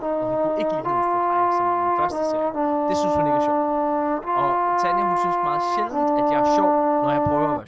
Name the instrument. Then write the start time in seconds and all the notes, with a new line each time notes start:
trombone
0.00 D#4
0.84 F4
2.11 D#4
2.53 D4
4.23 F4
5.91 D4